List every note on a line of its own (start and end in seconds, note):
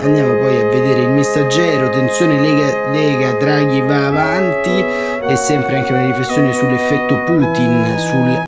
0.00 4.09 G#3
0.00 5.19 G#4
0.00 4.11 C5
0.00 4.11 D#5
4.11 4.66 C#4
4.11 6.30 C#5
4.11 5.20 E5
4.67 5.20 B3
5.20 6.27 A#3
5.20 7.37 F#4
5.20 6.28 F#5
6.27 7.36 B3
6.27 8.46 B4
6.27 7.37 D#5
7.37 8.46 E3
7.37 7.91 E4
7.37 8.46 G#5
7.93 8.46 D#4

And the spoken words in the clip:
andiamo poi a vedere il messaggero. Tensione Lega, Lega Draghi va avanti e sempre anche una riflessione sull'effetto Putin sul